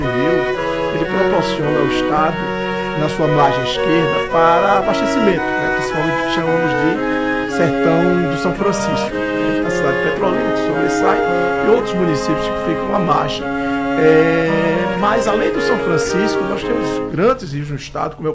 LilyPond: <<
  \new Staff \with { instrumentName = "clarinet" } { \time 4/4 \tempo 4 = 112 dis''4 cis''2 b'4 | cis''2 dis''4 cis''4 | dis''4 e''4 fis''4 gis''4 | fis''4 gis''4 f''2 |
dis''4 c''4 cis''4 dis''4 | f''2 dis''2~ | dis''4 f''2 dis''8 cis''8 | c''4 ais'2 gis'4 | }
  \new Staff \with { instrumentName = "violin" } { \time 4/4 b'2 ais'4 fis'4 | ais'2 b'4 cis''4 | b'4 ais'4 b'2~ | b'8 a'8 gis'2. |
ais'4 gis'2.~ | gis'1~ | gis'2. ais'4~ | ais'8 gis'4. g'4 dis'4 | }
  \new Staff \with { instrumentName = "cello" } { \time 4/4 fis'4 gis'4 fis'8 e'8 dis'4 | fis'1~ | fis'4 e'4 fis'4 e'4 | dis'2 cis'2 |
ais4 dis'4 f'4 dis'4~ | dis'4 cis'4 c'2~ | c'4 cis'2 ais4 | c'8 dis'8 f'8 ais8 dis'8 cis'8 c'4 | }
  \new Staff \with { instrumentName = "bassoon" } { \time 4/4 b4 e4 fis4 b,4 | fis2 b4 ais4 | b4 cis'4 dis'4 e'4 | b4 c'4 cis'2 |
g4 gis4 f4 c4 | cis8 dis8 f8 cis8 gis2~ | gis4 cis'2 g4 | gis4 cis4 dis4 gis,4 | }
>>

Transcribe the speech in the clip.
o rio ele proporciona ao Estado, na sua margem esquerda, para abastecimento, né, principalmente do que chamamos de sertão do São Francisco, né, a cidade petrolina que sobressai e outros municípios que ficam à margem. É, mas além do São Francisco, nós temos grandes rios no estado, como é o